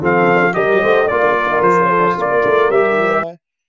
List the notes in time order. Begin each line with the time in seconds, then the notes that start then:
0.00 F3 C4 A4 F5
0.53 G3 G4 A#4 D#5
0.81 A3 C5
1.06 A#3 F4 D5
1.36 A#4
1.60 F3 C5
1.88 A4
2.16 A#3 A#4 D5
2.45 A3
2.69 G3 G4 E5